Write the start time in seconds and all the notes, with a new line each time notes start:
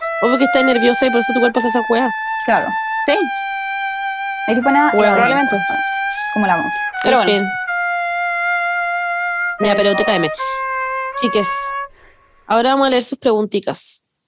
0.00 E5
0.39 F5
0.74 G5
1.53 A5
3.07 G5
4.62 F5
5.38 G5
6.14 G#5
6.92 F#5
7.67 F5
9.58 D#5
10.38 C5
11.13 C#5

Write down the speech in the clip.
obvio que estás nerviosa y por eso tu cuerpo hace esa weas. Claro. Sí, buena Bueno, eh, probablemente. Como la vamos. Pero en bueno. fin. Ya, pero te caeme. Chiques, ahora vamos a leer sus preguntitas.